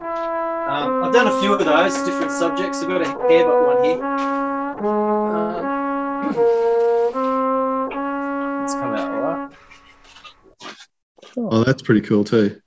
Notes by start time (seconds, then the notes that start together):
0.00 E4
0.81 C4
1.61 C#4
3.21 B3
3.98 C#4
4.79 G#3
5.58 C#4
6.34 A#3
7.12 C4
7.93 C#4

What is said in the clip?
Um, I've done a few of those different subjects. I've got a hair but one here. Um, it's come out all right. Oh, that's pretty cool too.